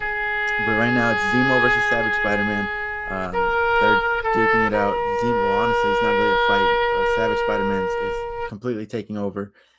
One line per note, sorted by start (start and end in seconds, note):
0.00 3.27 G#4
3.32 4.23 A#4
4.23 4.70 A4
4.72 8.50 A#4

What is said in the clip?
but right now it's Zemo versus Savage Spider-Man. Um, they're duking it out. Zemo, honestly, it's not really a fight. Uh, Savage Spider Man's is completely taking over.